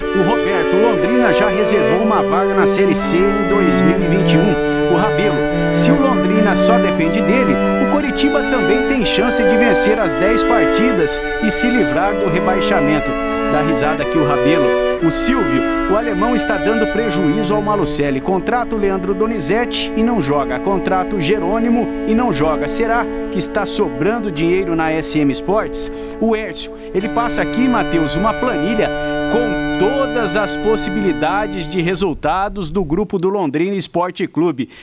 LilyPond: <<
  \new Staff \with { instrumentName = "violin" } { \time 4/4 \tempo 4 = 60 d''2. e''4 | fis''2 d''4 e''4 | fis''4 g''4 e''4 fis''4 | e''2 d''4 e''4 |
fis''2 e''2~ | e''1~ | e''2. fis''4~ | fis''1 | }
  \new Staff \with { instrumentName = "violin" } { \time 4/4 a'4 b'2 a'4~ | a'2. b'4 | a'4 b'4 a'2 | b'4 cis''4 b'4 a'4~ |
a'1~ | a'1~ | a'1~ | a'1 | }
  \new Staff \with { instrumentName = "viola" } { \time 4/4 fis'2 g'4 cis'4 | d'1 | cis'4 d'4 e'4 d'4~ | d'4 cis'4 fis'4 e'4 |
d'2 cis'2~ | cis'1~ | cis'2. d'4~ | d'1 | }
  \new Staff \with { instrumentName = "cello" } { \time 4/4 d'8 cis'8 b8 a8 g4. fis8 | e8 d4 e8 fis4 g4 | a4 b4 cis'4 d'4 | gis4 a4 b4 cis'4 |
d'4 d4 a2~ | a1~ | a2. d4~ | d1 | }
>>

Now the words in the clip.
O Roberto, o Londrina já reservou uma vaga na Série C em 2021. O Rabelo, se o Londrina só depende dele, o Coritiba também tem chance de vencer as 10 partidas e se livrar do rebaixamento. Dá risada aqui o Rabelo. O Silvio, o alemão está dando prejuízo ao Malucelli. Contrato Leandro Donizete e não joga. Contrato Jerônimo e não joga. Será que está sobrando dinheiro na SM Sports? O Hércio, ele passa aqui, Matheus, uma planilha com todas as possibilidades de resultados do grupo do Londrina Esporte Clube.